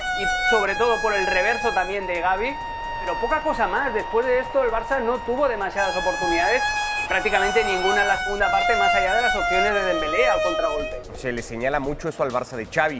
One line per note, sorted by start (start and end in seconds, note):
0.00 0.66 F#5
0.67 1.98 G#5
1.98 5.76 A#5
5.76 7.08 G#5
7.08 8.40 F#5
8.42 9.07 F5
9.07 9.38 F#5
9.38 9.70 F5
9.70 11.02 D#5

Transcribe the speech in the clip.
y sobre todo por el reverso también de Gaby, pero poca cosa más. Después de esto, el Barça no tuvo demasiadas oportunidades prácticamente ninguna en la segunda parte, más allá de las opciones de Dembélé al contragolpe. Se le señala mucho eso al Barça de Xavi.